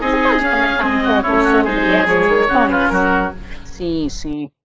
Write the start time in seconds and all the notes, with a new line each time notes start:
0.00 C4 D#4 G#4 D#5
0.39 C#4 F5
0.81 G#3 C4 D#5
1.04 F#4
1.22 A3 C#4 E4 C#5
1.44 F#4
1.63 G#3 D#4 G#4 C5
1.87 F#3
2.06 F3 G#3 C#5
2.28 D#3
2.48 C#3 C#4 F#4
2.69 F4 B4
2.89 F#3 F#4 A#4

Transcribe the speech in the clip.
Você pode comentar um pouco sobre essas questões? Sim, sim.